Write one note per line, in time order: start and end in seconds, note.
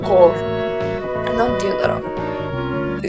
0.00 1.00 A#3
0.00 2.50 F#4
0.00 1.01 C#5
0.00 1.00 E5
1.00 2.00 B3
1.00 2.01 B4
1.00 2.00 D#5
2.01 2.51 D#4
2.01 3.00 A#4
2.01 3.00 C#5
2.52 3.00 C#4
2.52 3.00 F4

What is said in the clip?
どこう、なんて言うんだろう。